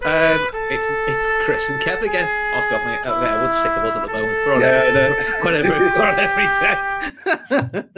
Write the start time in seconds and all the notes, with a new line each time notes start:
0.01 B4
0.53 A4
2.05 G#4
3.06 E4
4.07 A4
5.62 G4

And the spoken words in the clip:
Um, it's it's Chris and Kev again. Oh, Scott, mate, uh, everyone's sick of us at the moment. We're on, Yeah, every, we're on every, we're on every day.